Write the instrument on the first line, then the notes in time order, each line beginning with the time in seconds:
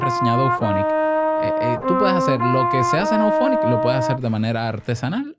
trombone
0.00 F4
0.61 D#4
1.81 C4
2.39 F4
3.00 D#4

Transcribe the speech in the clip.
reseñado Auphonic, eh, eh, tú puedes hacer lo que se hace en Auphonic, lo puedes hacer de manera artesanal